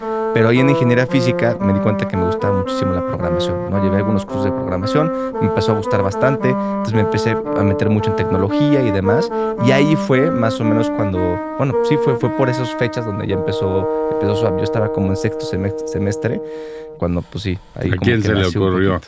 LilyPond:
\new Staff \with { instrumentName = "bassoon" } { \time 4/4 \tempo 4 = 113 a4 e4 f4 g4 | a8 b8 c'4 f4 g4 | c4 c'4 a4 b8 a8 | g4 a4 d4 a4 |
d'4 ais8 a8 g4 c'4 | d'4 dis'4 ais4 dis'4~ | dis'4 dis2.~ | dis1 | }